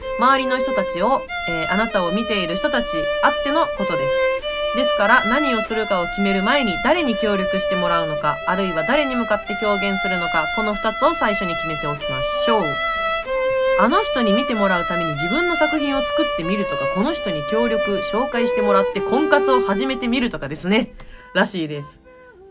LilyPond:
\new Staff \with { instrumentName = "violin" } { \time 4/4 \tempo 4 = 95 c''2 f''4 dis''4 | d''2 c''4 d''4 | e''4 f''2 d''4~ | d''4 e''2 f''4~ |
f''4 e''2 d''4 | e''4 c''4 d''4 e''4 | f''4 d''4 cis''4 d''4~ | d''4 b'4 g'2 | }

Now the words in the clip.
周りの人たちを、えー、あなたを見ている人たちあってのことです。ですから何をするかを決める前に誰に協力してもらうのか、あるいは誰に向かって表現するのか、この二つを最初に決めておきましょう。あの人に見てもらうために自分の作品を作ってみるとか、この人に協力、紹介してもらって婚活を始めてみるとかですね。らしいです。